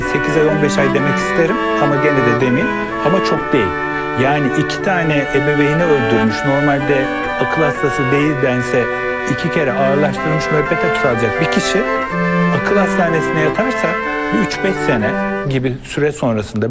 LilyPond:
<<
  \new Staff \with { instrumentName = "trumpet" } { \time 4/4 \tempo 4 = 124 b'4. cis''8 d''4 cis''4 | d''4 b'4 cis''4 d''4~ | d''2 fis''2 | g''4 fis''4 g''2 |
fis''4 d''2.~ | d''4 e''4 f''4 g''8 f''8 | e''4 d''2 c''4 | e''4 fis''2 d''4 | }
  \new Staff \with { instrumentName = "trumpet" } { \time 4/4 fis'4 g'4 a'8 b'8 a'4~ | a'4 b'4 a'2~ | a'4 fis'4 a'2~ | a'2 b'8 cis''8 d''4 |
cis''4 b'2.~ | b'4 c''2 d''4~ | d''8 c''4. b'4 g'4 | c''2 b'8 a'8 b'4 | }
  \new Staff \with { instrumentName = "cello" } { \time 4/4 d'4. e'8 fis'4 e'4 | fis'4 e'2 fis'4~ | fis'2 d'2 | a4 d'2 b4 |
fis'1 | g'2 a'4 g'4~ | g'8 a'16 ais'16 a'4 g'8 f'8 e'4 | a'2 g'8 fis'8 g'4 | }
  \new Staff \with { instrumentName = "cello" } { \time 4/4 b8 a8 g4 fis8 g8 a4 | d4 gis4 a4 d4~ | d2. d'4 | cis'4 d'4 b2 |
ais4 b2. | g4 c'8 b8 a4 b4 | c'4 f4 g4 c4 | a4 d'4 d4 g4 | }
>>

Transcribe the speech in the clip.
8 ay 15 ay demek isterim ama gene de demeyeyim ama çok değil. Yani iki tane ebeveyni öldürmüş normalde akıl hastası değil dense iki kere ağırlaştırılmış müebbet hapis alacak bir kişi akıl hastanesine yatarsa bir 3-5 sene gibi süre sonrasında